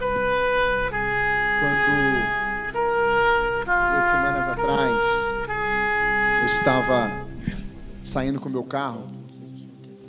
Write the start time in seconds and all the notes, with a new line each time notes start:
0.00 B4
0.91 G#4
2.74 A#4
3.66 F4
4.57 A#4
5.48 G#4